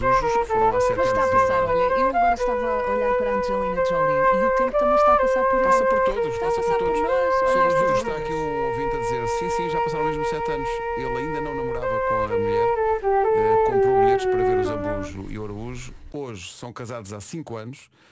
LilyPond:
\new Staff \with { instrumentName = "flute" } { \time 4/4 \tempo 4 = 127 c''8 ais'8 a'8 b'8 c''4. b'8 | c''8 f''8 b'2. | c''2 d''4 c''4~ | c''4 ais'2 c''4~ |
c''4 ais'2.~ | ais'1~ | ais'4 c''4 ais'4 a'8 g'8 | a'4 g'4 fis'4 d'4 | }